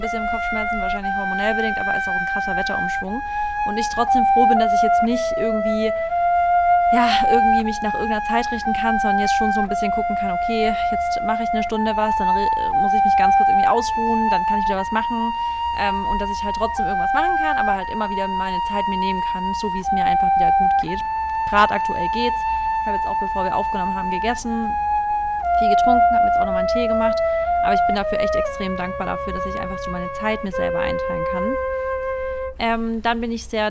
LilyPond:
\new Staff \with { instrumentName = "flute" } { \time 4/4 \tempo 4 = 59 f''4 g''2 gis''4 | g''8 f''8 e''4 f''4 g''8 gis''8~ | gis''8 g''4 f''2 a''8~ | a''8 g''4 a''4 ais''4.~ |
ais''8 g''4 ais''2 g''8~ | g''8 a''2.~ a''8 | gis''4 f''4 e''4 f''8 dis''8 | cis''2 c''2 | }